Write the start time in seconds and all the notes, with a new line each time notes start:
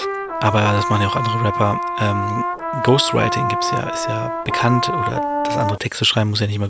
0.00 G4
0.29 E4
0.64 F4
2.58 E4
3.19 F4
3.83 E4
4.49 F4
5.13 D4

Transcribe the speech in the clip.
aber das machen ja auch andere Rapper. Ähm, Ghostwriting gibt's ja, ist ja bekannt oder das andere Texte schreiben muss ja nicht mal